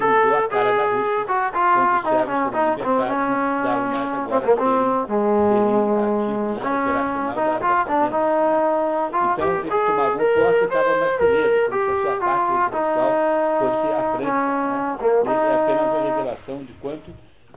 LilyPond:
\new Staff \with { instrumentName = "trombone" } { \time 4/4 \tempo 4 = 118 a'4 gis'4. fis'8 f'4 | dis'8 cis'8 dis'8 c'8 cis'2~ | cis'8 c'16 ais16 c'4 gis2~ | gis4 cis'4. dis'8 f'8 d'8 |
dis'2 f'8 g'8 gis'4 | ais'4 c''4 ais'4 g'4 | f'4 dis'2. | cis'4. ais8 dis'2 | }